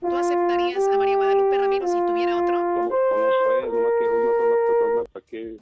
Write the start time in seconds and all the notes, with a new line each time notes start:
0.02 F4
0.73 G4
1.81 F4
2.90 C5
3.63 A#4